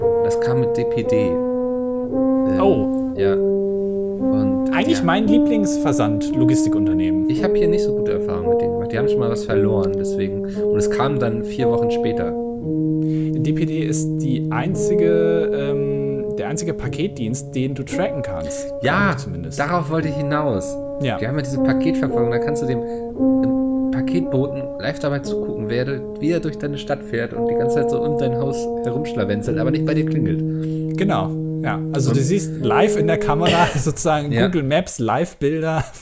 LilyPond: \new Staff \with { instrumentName = "tuba" } { \time 4/4 \tempo 4 = 57 ais4 b4 c'4 g4 | c'4 d'4 dis'4 gis4 | ais8 gis8 g4 gis4 ais4 | dis2 gis2 |
cis4 cis'4 cis4 cis'4~ | cis'8 c'8 ais4 c'4 cis'4 | gis2 ais2 | dis2. gis4 | }